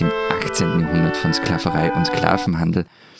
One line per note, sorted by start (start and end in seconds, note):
0.00 0.82 A3
0.00 0.41 A4
0.00 0.41 C5
0.00 0.80 E5
0.41 0.83 G4
0.41 0.80 B4
0.80 1.21 D4
0.80 1.25 F#4
0.80 1.62 A4
0.80 1.63 F#5
1.21 1.62 C#4
1.21 1.66 E4
1.64 2.46 B3
1.64 2.46 D4
1.64 2.46 B4
1.64 2.06 G5
2.06 2.46 F#5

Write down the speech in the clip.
im 18. Jahrhundert von Sklaverei und Sklavenhandel.